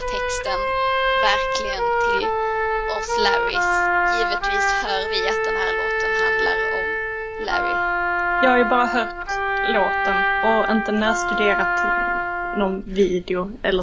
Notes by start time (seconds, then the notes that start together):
0.00 B4
0.44 C5
1.77 A#4
2.21 A4
3.07 A#4
3.53 F4
4.40 G4
4.85 A4
7.48 F4
9.26 G4
11.03 F4